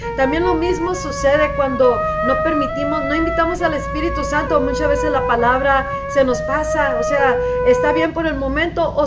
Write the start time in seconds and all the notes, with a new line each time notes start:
0.01 A#4
0.91 C#5
1.80 D#5
2.67 E5
3.59 C#5
4.47 B4
5.37 C#5
6.28 D#5
7.17 B4